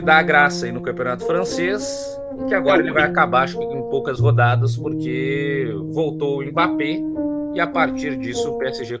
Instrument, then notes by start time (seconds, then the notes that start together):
tuba
0.01 F3
1.20 A#3
1.51 C4
1.78 C#4
2.38 C4
2.98 F3
3.53 A#3
4.17 A#2
4.77 D#3
6.54 D#4
7.14 D4
7.72 C4
8.33 A#3